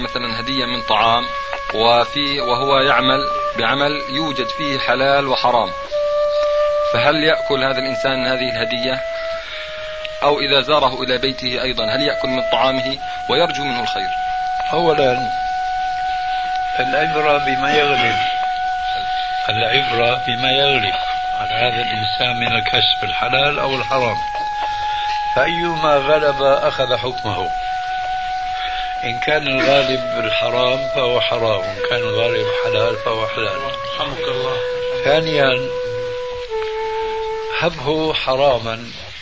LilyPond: \new Staff \with { instrumentName = "flute" } { \time 4/4 \tempo 4 = 51 cis''2 d''4 cis''4~ | cis''4 d''4 e''2 | dis''2 e''4 fis''4~ | fis''1~ |
fis''1 | gis''2. fis''4~ | fis''4 e''2 b'4 | cis''4 b'2 a'4 | }